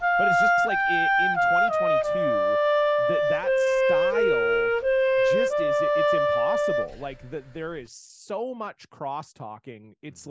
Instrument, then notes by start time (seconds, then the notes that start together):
clarinet
0.00 F5
0.67 G5
1.35 F5
1.69 D#5
2.03 D5
3.43 C5
4.12 A#4
4.81 C5
5.49 D5